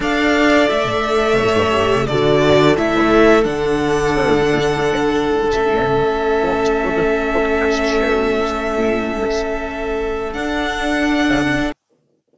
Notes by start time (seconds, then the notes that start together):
0.00 D4 A4 D5 F5
0.69 A3 E5
1.36 C#5
1.70 G4
2.06 D3 F#4 A4 D5
2.77 A3 E4 E5
3.43 D3 D4 F#5
5.52 A3 C#4 E5
10.33 D4 F#5